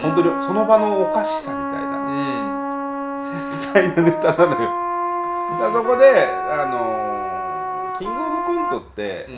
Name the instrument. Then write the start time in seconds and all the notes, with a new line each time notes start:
trombone
0.00 C#4
0.74 D#4
1.43 C#4
4.01 D#4
4.37 F4
5.83 F#4
8.04 F4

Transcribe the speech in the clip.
本当にその場のおかしさみたいな、うん。繊細なネタなのよ。だそこであのーキングオブコントってうん。